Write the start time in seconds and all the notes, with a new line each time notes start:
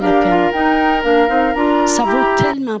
0.00 D4 G4 A#4 F5
0.27 F4
0.52 D#4 G5
1.02 A#3 D4 F5
1.27 C4 D#4
1.54 D4 F4 A#5
2.03 E4 G4